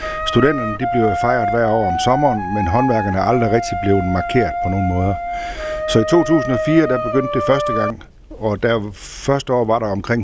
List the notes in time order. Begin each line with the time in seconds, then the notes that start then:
0.00 D#5
0.80 F5
1.60 F#5
2.36 G#5
3.19 F5
5.55 D#5
7.12 D5